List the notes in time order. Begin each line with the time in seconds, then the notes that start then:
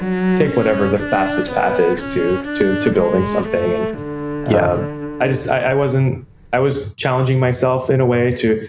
0.00 F#3
0.46 C#4
0.99 D4
1.47 B3
1.99 C#4
2.44 D4
2.95 G#3
3.44 A3
3.93 D3